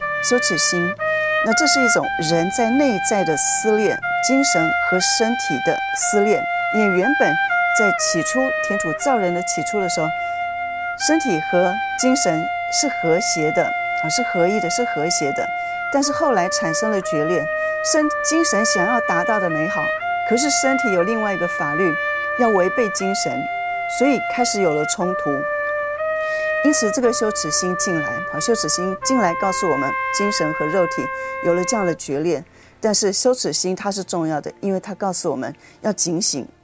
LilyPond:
\new Staff \with { instrumentName = "trumpet" } { \time 4/4 \tempo 4 = 60 d''4 dis''8 f''8 g''2 | f''4 g''4 f''4 g''8 f''8 | dis''4 f''2 g''4 | f''1 |
d''4 dis''4 d''4. dis''8 | f''4 d''2 f''4~ | f''4 d''4 dis''4 d''4~ | d''4 c''2. | }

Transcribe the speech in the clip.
羞耻心，那这是一种人在内在的撕裂，精神和身体的撕裂。因为原本在起初天主造人的起初的时候。身体和精神是和谐的啊，是合一的，是和谐的。但是后来产生了决裂，身精神想要达到的美好，可是身体有另外一个法律要违背精神，所以开始有了冲突。因此，这个羞耻心进来，好，羞耻心进来告诉我们，精神和肉体有了这样的决裂。但是羞耻心它是重要的，因为它告诉我们要警醒，